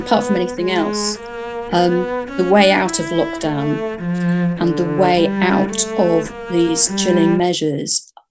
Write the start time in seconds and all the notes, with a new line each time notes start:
0.00 B3
0.58 G#3
1.15 A#3
1.73 B3
2.28 C#4
2.57 D4
2.85 E4
3.41 A3
3.99 F3
4.59 D3
5.15 G3
5.69 A3
6.27 A#3
6.88 G3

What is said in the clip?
Apart from anything else, um, the way out of lockdown and the way out of these chilling measures